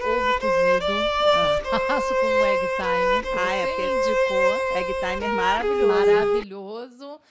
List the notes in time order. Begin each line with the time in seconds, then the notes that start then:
0.00 B4
0.40 C5
0.80 D5
1.64 C5
2.82 B4
3.23 C5
5.20 A#4
5.61 G#4